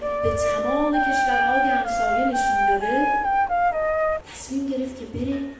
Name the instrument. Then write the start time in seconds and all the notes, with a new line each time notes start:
flute
0.00 D5
0.92 G5
1.84 F5
2.32 G5
2.79 G#5
3.24 G5
3.48 F5
3.72 D#5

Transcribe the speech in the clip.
به تمام کشورهای همسایه نشون داده تصمیم گرفت که بره